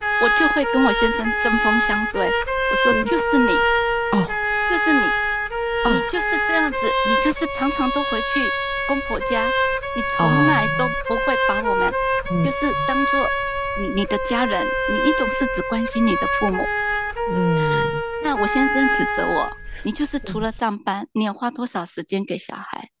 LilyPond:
\new Staff \with { instrumentName = "oboe" } { \time 4/4 \tempo 4 = 98 gis'4 ais'4 gis'4. ais'8 | c''4 ais'2 gis'4~ | gis'4 ais'4 gis'4 c''4 | cis''2. c''4 |
cis''2 c''4 ais'8 c''8 | cis''2. c''4~ | c''2 cis''4 gis'4 | ais'2 gis'2 | }